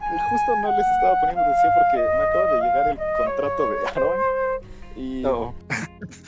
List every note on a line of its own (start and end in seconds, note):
0.00 0.66 G#5
0.66 1.32 F#5
1.34 1.96 F5
1.96 2.60 D#5
2.60 2.93 F5
2.97 3.25 D#5
3.25 3.91 C#5
3.95 4.61 C5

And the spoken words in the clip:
justo no les estaba poniendo atención porque me acaba de llegar el contrato de Aaron y... No.